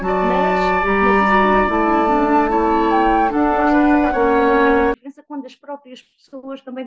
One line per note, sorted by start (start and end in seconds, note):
0.00 0.83 F#3
0.00 0.81 F#4
0.00 0.84 A5
0.07 2.50 D5
0.81 1.66 G3
0.81 1.22 G4
0.81 1.69 A#5
1.27 1.67 F#4
1.67 3.32 A3
1.67 2.07 E4
1.67 2.90 A5
2.07 2.48 D4
2.48 3.29 E4
2.48 3.31 C#5
2.90 3.31 G5
3.29 4.11 D4
3.29 4.14 D4
3.29 3.71 A4
3.29 4.94 F#5
3.71 4.12 B4
4.12 4.94 A#3
4.12 4.94 C#4
4.12 4.94 C#5